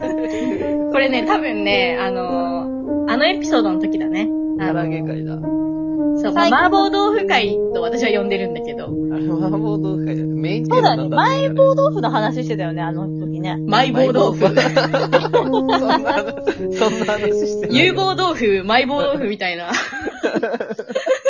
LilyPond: \new Staff \with { instrumentName = "tuba" } { \time 4/4 \tempo 4 = 105 dis'4 d'4 dis'4 b4 | c'4 d'4 dis'2 | dis4. dis'4 d'4 dis'8~ | dis'8 g8 gis8 ais2 dis8~ |
dis1~ | dis1~ | dis2. c'4 | cis'4 fis4 gis4 cis4 | }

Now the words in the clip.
これね、多分ね、あのあのエピソードの時だね。あの唐揚げ会だ。そう、まあ最近麻婆豆腐会と私は呼んでるんだけど、あれ、麻婆豆腐会。メインテそうだよね。ーマなんだ麻ったっけ婆豆腐の話してたよね、あの時ね。マイボー豆腐。そんな話、そんな話してないよ。有望豆腐、マイボー豆腐みたいな。